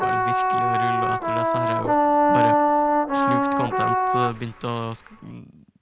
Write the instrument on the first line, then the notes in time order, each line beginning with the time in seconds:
trombone
0.00 F#4
1.21 E4
1.86 D4
3.07 C#4
3.70 F#4